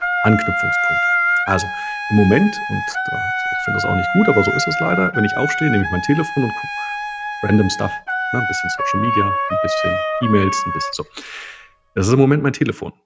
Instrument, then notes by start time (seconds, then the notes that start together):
trumpet
0.00 F5
1.46 G#5
2.93 F#5
3.66 F5
5.13 F#5
5.82 G#5
8.06 F#5
8.78 C#5
9.49 D#5
10.22 C#5